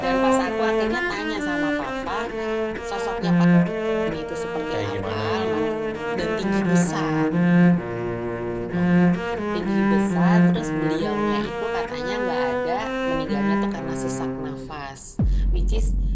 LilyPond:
\new Staff \with { instrumentName = "cello" } { \time 4/4 \tempo 4 = 131 c'4 a4 f'8 dis'8 d'4 | c'8 ais8 a4 ais4 f4 | a4 ais2 a4~ | a4 ais8 a8 g8 f8 dis4 |
f4 ais,2 f4 | ais8 gis8 g4 f4 dis4 | gis4 ais4 b2 | c'4 g4 c2 | }